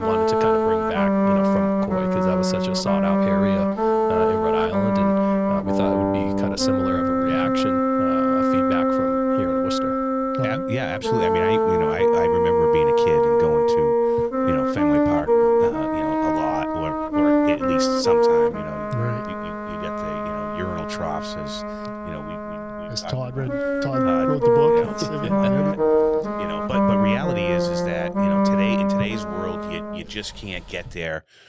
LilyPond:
\new Staff \with { instrumentName = "bassoon" } { \time 4/4 \tempo 4 = 64 a4 g4 fis4 g4 | a4 g4 g,4 c'4~ | c'2.~ c'8. a16~ | a8. ais2~ ais8 c'8 d'16~ |
d'16 ais8 dis'4. d'8 c'8 ais8 gis16~ | gis1~ | gis4 cis'8 c'8 ais8 gis8 g8 dis8 | gis8 g8 f4 g4 gis4 | }